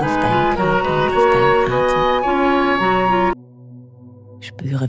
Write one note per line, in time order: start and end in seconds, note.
0.00 0.56 G#3
0.00 0.28 D#4
0.00 0.55 B4
0.00 0.57 G#5
0.29 0.56 F4
0.55 0.83 F#3
0.55 2.24 F#4
0.55 0.83 A#4
0.55 1.68 A#5
0.83 1.11 G#3
0.83 1.10 B4
1.11 1.68 A#3
1.11 1.67 C#5
1.68 2.24 B3
1.68 2.22 D#5
1.68 2.78 G#5
2.22 2.80 C#4
2.22 2.79 F4
2.22 3.33 C#5
2.78 3.33 F#3
2.78 3.07 F#4
2.78 3.33 A#5
3.09 3.33 F4